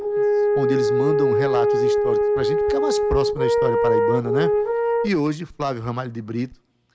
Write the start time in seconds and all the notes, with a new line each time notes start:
0.00 G#4
3.37 A#4
4.24 G#4
4.65 A#4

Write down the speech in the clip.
Isso. onde eles mandam relatos históricos para a gente ficar mais próximo da história paraibana, né? E hoje, Flávio Ramalho de Brito,